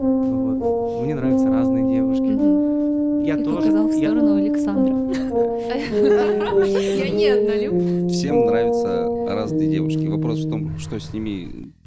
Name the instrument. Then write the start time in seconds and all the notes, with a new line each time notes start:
tuba
0.00 C4
0.60 A#3
1.21 C4
2.36 D4
3.56 D#4
4.14 D4
4.74 C4
5.30 A#3
5.90 G#3
6.50 G3
7.10 G#3
7.68 F3
8.29 A#3
9.47 D#3